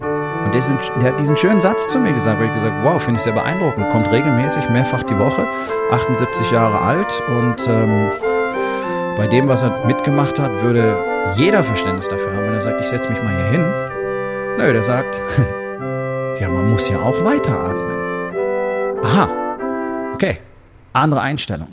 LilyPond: <<
  \new Staff \with { instrumentName = "trumpet" } { \time 4/4 \tempo 4 = 95 d''2 cis''4 d''4~ | d''4 e''4 f''4 g''4 | e''4 c''2 d''4 | e''4 f''8 g''8 a''4 g''4~ |
g''4 f''4 e''4 d''4 | e''2 d''2~ | d''4 e''2. | d''4 e''4 a'4 g'4 | }
  \new Staff \with { instrumentName = "horn" } { \time 4/4 a'1~ | a'2. g'4~ | g'4 a'2 ais'8 a'8 | g'4 a'8 ais'8 c''2~ |
c''8 b'8 a'4 g'8 a'8 b'8 d''8~ | d''8 c''16 b'16 c''4 b'2~ | b'4 c''4 g'4 a'4~ | a'4 g'4. f'8 e'4 | }
  \new Staff \with { instrumentName = "trombone" } { \time 4/4 fis'2 e'4 fis'4~ | fis'4 e'4 d'2 | c'4 e'4 f'2 | e'8 d'8 c'4. d'8 e'8 f'8 |
g'4 c'8 d'8 e'8 f'8 g'4~ | g'1~ | g'2 c'2~ | c'4 b4 c'8 d'8 e'4 | }
  \new Staff \with { instrumentName = "tuba" } { \time 4/4 d8 e8 fis8 g8 a4 d4~ | d4 cis'4 d'4 b4 | c'4 a4 f4 ais4 | c'8 ais8 a8 g8 f4 c'8 d'8 |
e'4 a8 b8 c'4 g8 b8 | c'4 c4 g2~ | g4 c4 c'8 b8 a8 g8 | f4 g4 a8 b8 c'4 | }
>>